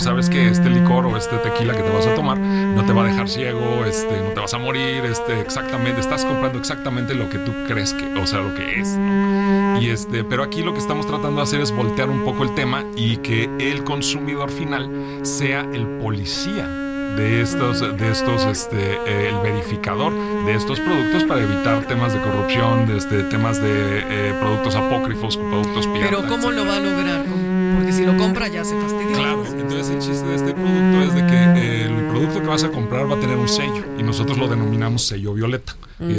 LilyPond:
\new Staff \with { instrumentName = "cello" } { \time 4/4 \tempo 4 = 55 f4 ais8 a8 g4 a4 | ais4 c'4 cis'2 | g4 gis2. | cis2. cis'4~ |
cis'8 c'8 ais4 gis4 dis'8 cis'8 | c'4 cis'4 c'4 gis4 | cis'4 fis4 gis4 cis4 | fis8 f8 dis4 gis4 cis4 | }